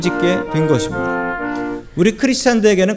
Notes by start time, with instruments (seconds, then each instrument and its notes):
0.00 bassoon A#2, clarinet D4, oboe F4, flute A#4
0.44 bassoon D#3, clarinet D#4, oboe A#4
0.89 bassoon F3, clarinet C4, oboe F4, flute A4
1.36 bassoon A#2, clarinet D4, flute A#4